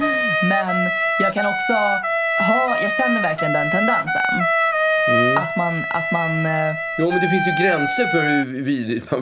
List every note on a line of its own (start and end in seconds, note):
0.00 0.66 D#5
0.67 1.35 E5
1.35 2.03 F#5
2.03 2.67 E5
2.67 3.35 D#5
3.37 4.04 E5
4.06 4.40 F#5
4.40 4.72 E5
4.72 5.39 D#5
5.39 7.08 E5
7.09 7.77 G5
7.77 8.43 F#5